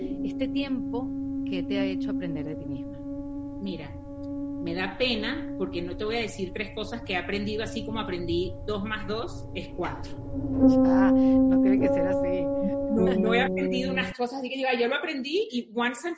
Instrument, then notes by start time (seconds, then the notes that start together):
tuba
0.00 C#4
10.60 C4
11.80 C#4
12.97 F#3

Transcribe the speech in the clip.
este tiempo, ¿qué te ha hecho aprender de ti misma? Mira, me da pena porque no te voy a decir tres cosas que he aprendido así como aprendí dos más dos es cuatro. Ya, no tiene que ser así. No, no he aprendido unas cosas así que diga, yo lo aprendí y once and